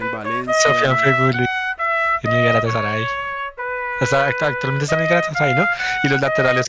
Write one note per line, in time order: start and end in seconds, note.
0.00 0.21 B4
0.24 0.46 C#5
0.46 0.88 D#5
0.88 1.32 E5
1.32 1.77 F#5
1.78 2.22 E5
2.24 2.65 D#5
2.65 3.54 C#5
3.57 4.87 B4
4.87 5.32 D#5
5.34 5.78 F5
5.78 6.22 F#5
6.24 6.65 D#5